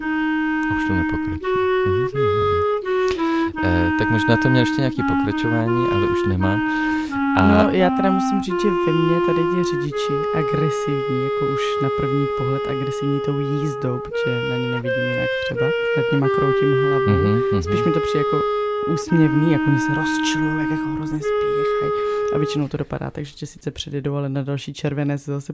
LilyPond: \new Staff \with { instrumentName = "clarinet" } { \time 4/4 \tempo 4 = 85 dis'2 fis'4 gis'4 | fis'8 e'8 dis'2 cis'8 dis'8 | f'4 dis'4 cis'4 c'4 | f'2 gis'2~ |
gis'1 | ais'4 c''4 ais'4 g'4~ | g'4 gis'2 dis'4~ | dis'2 gis'2 | }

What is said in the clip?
A už to nepokračuje. Aha, zajímavý. Eh, tak možná to měl ještě nějaké pokračování, ale už nemá. A... No, já teda musím říct, že ve mně tady ti řidiči agresivní, jako už na první pohled agresivní tou jízdou, protože na ně nevidím jinak třeba, nad něma kroutím hlavou. Mhm, mhm. Spíš mi to přijde jako úsměvný, jako oni se rozčilují, jak jako hrozně spěchají. A většinou to dopadá tak, že tě sice předjedou, ale na další červené se zase